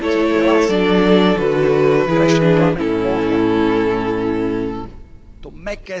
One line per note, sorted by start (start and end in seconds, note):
0.00 0.68 A3
0.00 0.69 E4
0.00 2.07 A4
0.00 0.69 C#5
0.68 1.37 F#3
0.68 1.37 D4
0.68 1.38 D5
1.37 2.06 D3
1.37 2.06 F#4
1.37 2.76 B4
2.06 2.75 E3
2.06 2.41 E4
2.06 2.77 G#4
2.41 2.75 D4
2.76 4.85 A2
2.76 4.83 C#4
2.76 4.84 E4
2.76 4.86 A4